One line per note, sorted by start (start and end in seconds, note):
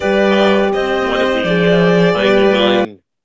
0.00 0.75 G3
0.00 1.42 G4
0.00 0.73 B4
0.00 0.71 D5
0.73 1.43 C4
0.73 2.15 C5
0.73 1.44 D#5
1.43 2.14 F3
1.43 2.18 G#4
1.43 2.85 D5
2.14 2.85 G3
2.14 2.54 G4
2.14 2.85 B4
2.54 2.85 F4